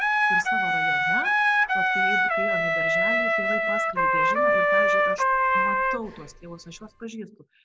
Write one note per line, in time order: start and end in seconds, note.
0.00 0.41 G#5
0.45 1.24 F#5
1.24 1.65 G#5
1.68 2.29 F#5
2.29 3.95 E5
3.96 4.35 C5
4.35 5.17 D5
5.18 6.01 C5